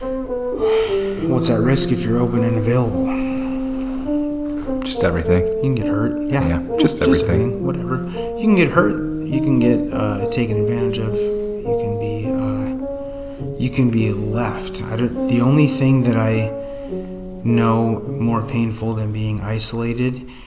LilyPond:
\new Staff \with { instrumentName = "tuba" } { \time 4/4 \tempo 4 = 103 c'8 b8 a8 g8 e4 f4 | b4 c'2 d'4 | c'8 ais8 a4 d'4 c'8 ais8 | a8 g8 f4 ais4 dis4 |
dis'8 d'8 c'8 ais8 gis8 g8 gis4 | ais4 c'4 cis'4 cis4 | fis2 c'2 | cis'4 fis4 gis4 cis4 | }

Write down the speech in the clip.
What's at risk if you're open and available? Just everything. You can get hurt. Yeah. Yeah, just everything. Whatever. You can get hurt. You can get uh, taken advantage of. You can be. Uh, you can be left. I don't. The only thing that I know more painful than being isolated